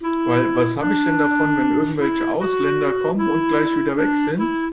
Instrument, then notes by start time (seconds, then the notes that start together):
clarinet
0.00 E4
0.78 D4
1.97 E4
2.38 F#4
3.15 E4
3.93 D4
4.36 E4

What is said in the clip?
Weil was habe ich denn davon, wenn irgendwelche Ausländer kommen und gleich wieder weg sind?